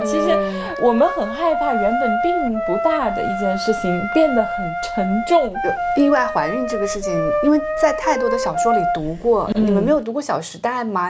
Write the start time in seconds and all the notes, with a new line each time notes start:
0.00 D5
0.51 C#5
1.50 F5
2.53 E5
3.00 F5
5.53 G5
5.76 F5
5.97 D#5
7.01 D5
7.51 D#5
8.02 C5
8.52 F5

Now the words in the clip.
其实我们很害怕原本并不大的一件事情变得很沉重。意外怀孕这个事情，因为在太多的小说里读过，你们没有读过《小时代》吗？